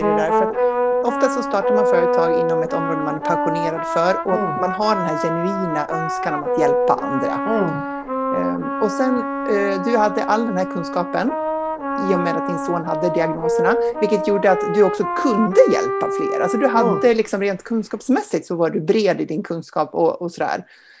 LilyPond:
\new Staff \with { instrumentName = "trombone" } { \time 4/4 \tempo 4 = 112 gis8 a8 b4 cis'4 b4~ | b4 cis'4 d'4 e'4 | fis'4 e'2 fis'4 | b4 cis'2 c'4 |
cis'1~ | cis'4 dis'4 cis'2 | dis'4 ais4 dis'4 gis'4 | f'4 g'2. | }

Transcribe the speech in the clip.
i det där. För att ofta så startar man företag inom ett område man är passionerad för och mm. man har den här genuina önskan om att hjälpa andra. Mm. Um, och sen, uh, du hade all den här kunskapen i och med att din son hade diagnoserna, vilket gjorde att du också kunde hjälpa fler. Alltså du hade mm. liksom rent kunskapsmässigt så var du bred i din kunskap och, och sådär.